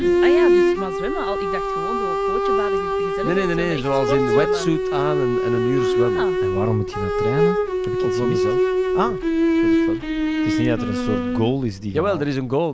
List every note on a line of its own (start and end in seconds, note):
0.00 0.75 F4
0.75 3.83 G4
3.84 4.59 G#4
4.59 6.90 F#4
6.92 7.67 G#4
7.67 9.21 F#4
9.22 9.99 E4
10.02 10.76 D#4
10.76 11.53 B3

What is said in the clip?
Dus, ah ja, dus, maar zwemmen al. Ik dacht gewoon zo pootje baden, ge- gezellig. nee, nee, nee, zoals in sportzwemmen. wetsuit aan en, en een uur zwemmen. Ah, En waarom moet je dat trainen? Heb ik Of iets voor mezelf, Ah, voor de fun. Het is niet dat er een soort goal is die Jawel, er is een goal,